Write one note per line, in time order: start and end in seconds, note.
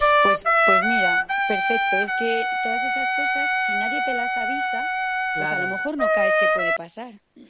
0.00 0.40 D5
0.45 0.81 E5
0.81 1.23 F#5
1.28 2.07 G5
2.07 5.92 F#5
5.98 6.58 D#5
6.58 6.77 E5